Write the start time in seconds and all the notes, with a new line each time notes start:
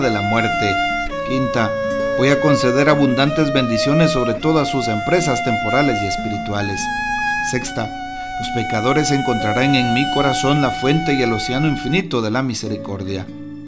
0.00 F5
1.10 C#5
3.26 D#5
4.40 F5
6.58 G#5
7.66 F#5